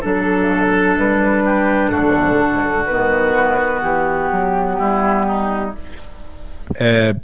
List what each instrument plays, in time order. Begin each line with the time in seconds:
0.00 bassoon F#3, clarinet D4, oboe A4, flute A4
0.97 bassoon G3, flute B4
1.44 oboe G4
1.88 oboe F#4, flute A4
1.95 bassoon D3
2.86 bassoon D#3, clarinet B3, flute B4
3.81 bassoon E3, flute G4
4.31 bassoon F#3
4.78 bassoon G3, oboe E4
5.27 oboe D#4